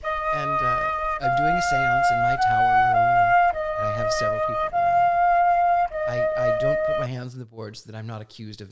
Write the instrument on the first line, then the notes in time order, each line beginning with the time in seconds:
flute
0.02 D#5
1.21 F5
2.36 F#5
2.93 F5
3.52 D#5
4.71 F5
5.90 D#5